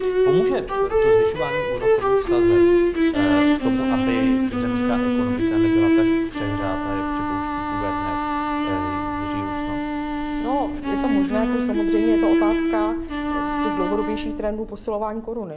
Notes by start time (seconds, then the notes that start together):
0.00 F#4
0.68 G4
0.89 A4
1.35 B4
1.81 A4
2.00 G4
2.26 F4
2.95 E4
3.14 D4
3.59 C4
4.52 B3
5.39 E4
6.34 D4
10.82 C#4
11.29 B3
11.74 E4
13.08 D4